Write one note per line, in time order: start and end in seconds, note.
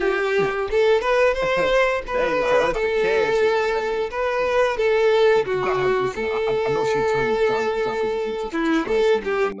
0.00 0.68 G4
0.70 1.01 A4
1.01 1.34 B4
1.34 2.02 C5
2.06 2.73 B4
2.73 4.09 A4
4.11 4.77 B4
4.77 5.45 A4
5.45 6.13 F#4
6.15 8.51 A4
8.51 8.85 E4
8.87 9.21 A4
9.24 9.52 G4